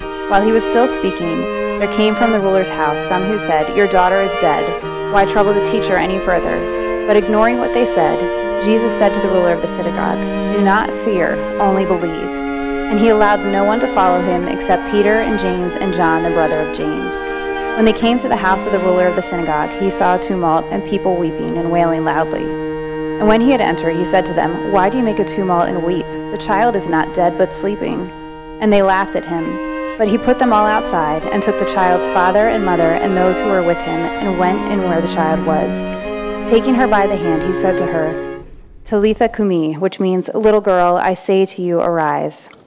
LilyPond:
<<
  \new Staff \with { instrumentName = "violin" } { \time 4/4 \tempo 4 = 50 dis''4. f''8 g''4 f''4 | dis''2 d''2 | dis''4 c''4 f''2 | g''4 gis''4 g''4 f''4~ |
f''4 g''2.~ | g''1~ | g''2 dis''4 f''4~ | f''4 dis''2 cis''4 | }
  \new Staff \with { instrumentName = "violin" } { \time 4/4 ais'4 c''8 d''8 dis''4 d''4 | ais'4 c''4 ais'2~ | ais'4 gis'2. | ais'4 gis'4 g'4 c''4 |
ais'1~ | ais'1~ | ais'8 c''8 d''4 c''8 ais'8 gis'4 | ais'2 gis'2 | }
  \new Staff \with { instrumentName = "viola" } { \time 4/4 g'4 gis'4 ais'4. gis'8 | g'4 f'2. | dis'2 cis'2~ | cis'4 dis'2. |
d'4 dis'2.~ | dis'1~ | dis'4 d'4 g'4 f'8 dis'8 | cis'2 c'4 f'4 | }
  \new Staff \with { instrumentName = "cello" } { \time 4/4 dis'4 gis4 dis4 ais4 | dis4 a4 ais4 gis4 | g4 gis4 cis'4 b4 | ais4 b4 ais4 gis4 |
ais4 dis2.~ | dis1 | dis'4 b4 c'4 cis'8 c'8 | ais8 gis8 fis4 gis4 cis4 | }
>>